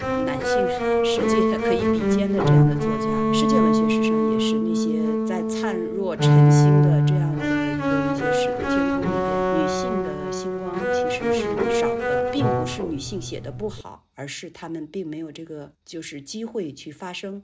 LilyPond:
\new Staff \with { instrumentName = "double bass" } { \time 4/4 \tempo 4 = 150 c'4 b4 ais4 a4 | ais8 a8 g4 d4 a4~ | a1~ | a2.~ a8 d8~ |
d2~ d8 d'4 cis'8~ | cis'8 b4 cis'4 fis4.~ | fis2. b4 | ais8 gis8 ais4 b4 b,4 | }